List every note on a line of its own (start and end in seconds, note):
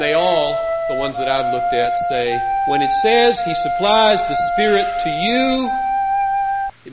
0.00 1.11 E5
1.13 2.24 F5
2.24 3.35 G5
3.35 5.58 F5
5.60 6.70 G5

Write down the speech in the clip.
they all, the ones that I've looked at, say when it says He supplies the Spirit to you, it